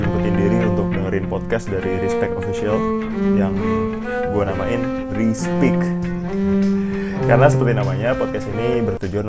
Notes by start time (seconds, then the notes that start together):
0.01 F3
1.79 A#3
2.67 A3
3.13 G3
3.59 A3
4.03 B3
4.50 C4
5.39 F3
6.27 G3
7.16 C3
8.06 C4
8.53 A#3